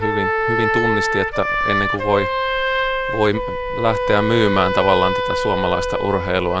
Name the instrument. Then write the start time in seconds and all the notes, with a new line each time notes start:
oboe
0.00 A4
1.32 D5
1.98 C5
3.32 B4